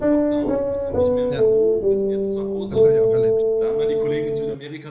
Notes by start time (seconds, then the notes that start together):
0.00 D4
0.48 C#4
0.93 B3
1.36 A3
1.81 G3
2.73 A3